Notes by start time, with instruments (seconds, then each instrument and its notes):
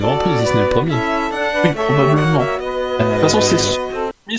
0.00 cello D4, horn F#4, saxophone A4, violin D5
0.23 cello C#4
0.42 cello B3, saxophone B4
0.88 cello C#4, horn E4, saxophone A4, violin E5
1.30 cello D4, horn D4, violin F#5
1.52 saxophone B4
1.73 cello A3, horn A4, saxophone C#5, violin E5
1.97 horn G4
2.16 cello A#3, horn F#4, violin F#5
2.39 violin E5
2.59 cello B3, saxophone B4, violin D#5
3.91 cello C4, saxophone A4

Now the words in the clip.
grands prix, si ce n'est le premier. Oui, probablement. De toute façon, c'est premier,